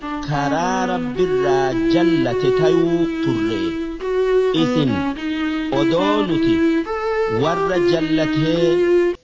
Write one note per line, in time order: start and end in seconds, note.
0.01 0.30 D4
0.31 0.58 C#4
0.58 1.15 B3
1.15 1.71 F#4
1.71 2.28 E4
2.28 2.85 F#4
2.85 3.99 E4
4.00 4.56 F#4
4.56 4.84 B3
4.86 5.15 C#4
5.15 5.72 D#4
5.74 5.97 E4
5.97 6.26 D4
6.30 6.85 E4
6.85 7.42 A4
7.44 7.72 G4
7.74 7.98 F4
7.98 8.55 D#4
8.56 9.13 F4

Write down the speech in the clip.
karaa rabbirraa jallate tayuu turre isin odoo nuti warra jallatee